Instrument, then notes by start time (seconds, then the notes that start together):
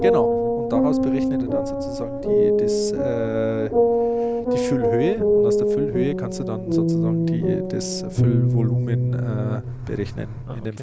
tuba
0.00 A#3
0.72 C4
1.49 C#4
2.24 G#3
2.95 C#4
3.72 A#3
4.45 B3
4.80 A#3
5.18 G#3
5.93 F#3
6.66 E3
7.41 F#3
8.17 B2